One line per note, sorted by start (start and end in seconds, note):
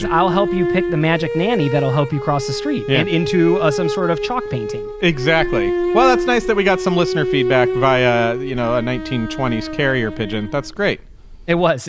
0.00 1.05 F4
1.05 2.11 A#4
2.11 5.06 G#4
5.11 5.36 F#4
5.36 6.39 F4
6.39 8.53 F#4
8.55 10.69 D#4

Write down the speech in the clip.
says I'll help you pick the magic nanny that'll help you cross the street Yeah. and into uh, some sort of chalk painting. exactly. Well, that's nice that we got some listener feedback via, you know, a 1920s carrier pigeon. That's great. It was.